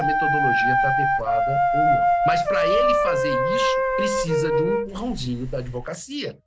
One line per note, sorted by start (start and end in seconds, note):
0.00 1.21 G5
1.25 2.45 F5
2.45 3.05 D5
3.05 4.26 C5
4.27 4.87 A#4